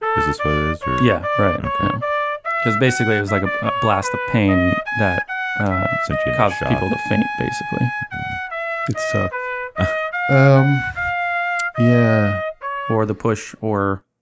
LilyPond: \new Staff \with { instrumentName = "trumpet" } { \time 4/4 \tempo 4 = 148 a'4 d''4 cis''4 d''4 | cis''4 d''4 e''4 fis''4 | e''8 d''8 cis''4 b'4 dis''4 | gis''4 fis''4 e''4 dis''4 |
gis''1 | fis''4 e''4 dis''4 b'4 | dis''4 f''4 fis''4 f''4~ | f''4 dis''2 cis''4 | }